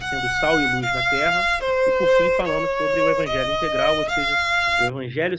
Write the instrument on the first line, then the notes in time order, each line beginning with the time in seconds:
violin
0.00 F#5
0.82 F5
1.60 C5
2.45 C#5
3.26 D#5
4.08 F5